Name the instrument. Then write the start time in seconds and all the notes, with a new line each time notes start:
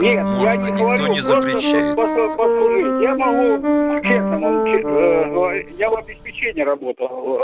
bassoon
0.00 G3
1.21 C4
1.61 D4
1.97 D#4
2.40 A#3
2.79 C4
3.19 C#4
3.61 D4
4.03 G3
4.40 A3
4.80 D3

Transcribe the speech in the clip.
Нет, можно, я не никто говорю, не запрещает. послужить. Я могу, честно э, я в обеспечении работал,